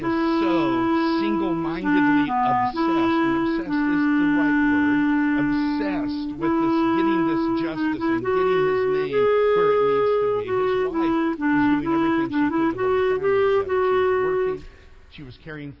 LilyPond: \new Staff \with { instrumentName = "clarinet" } { \time 4/4 \tempo 4 = 132 e'1 | d'4 b4 e'2 | d'1~ | d'2 e'2~ |
e'4 dis'8 e'8 fis'2 | gis'2. fis'4 | e'4 d'4 e'4 d'8 e'8 | fis'4 g'4 fis'2 | }